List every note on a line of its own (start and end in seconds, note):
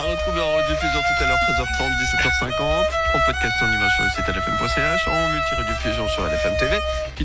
0.00 0.80 D#5
0.80 1.62 F5
1.62 2.46 F#5
2.49 2.91 D#5
2.91 3.33 E5
3.33 4.14 F#5
4.14 5.81 E5
5.81 7.06 D#5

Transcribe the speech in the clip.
retrouver en rediffusion tout à l'heure, 13h30, 17h50. En podcast en image sur le site lfm.ch. En multi-rediffusion sur LFM TV. Puis